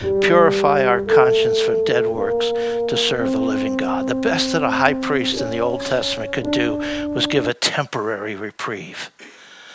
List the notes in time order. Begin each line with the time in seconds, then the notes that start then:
0.01 G3
1.06 A3
2.17 A#3
3.18 C4
5.35 C#4
6.43 D4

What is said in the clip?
purify our conscience from dead works to serve the living God? The best that a high priest in the Old Testament could do was give a temporary reprieve.